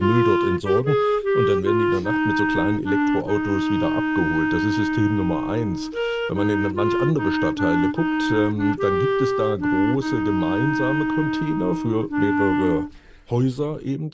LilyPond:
\new Staff \with { instrumentName = "clarinet" } { \time 4/4 \tempo 4 = 149 f'4. g'8 gis'4 g'4 | f'4 dis'2 d'4 | dis'1~ | dis'2~ dis'8. ais'4 dis'16~ |
dis'8. f'4 dis'4 d'4 dis'16~ | dis'4~ dis'16 d'8 g'2 d'16~ | d'8. dis'2.~ dis'16~ | dis'2 d'2 | }